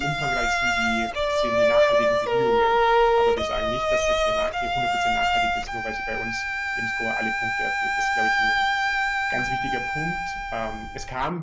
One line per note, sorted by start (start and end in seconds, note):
0.00 1.12 F5
1.14 2.26 D5
2.26 3.37 A#4
3.37 4.50 D#5
4.52 5.66 F5
5.66 11.29 G5